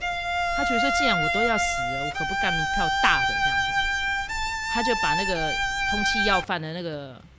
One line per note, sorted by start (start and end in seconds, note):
0.00 2.14 F5
2.14 4.29 G5
4.29 5.35 A5
5.35 6.42 G5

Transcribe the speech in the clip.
他觉得说，既然我都要死了，我何不干一票大的这样？哈，他就把那个通缉要犯的那个